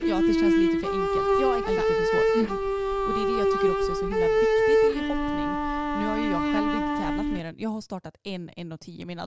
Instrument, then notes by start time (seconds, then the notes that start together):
viola
0.02 E4
0.83 G4
1.64 A4
2.48 G4
4.11 A4
4.93 D4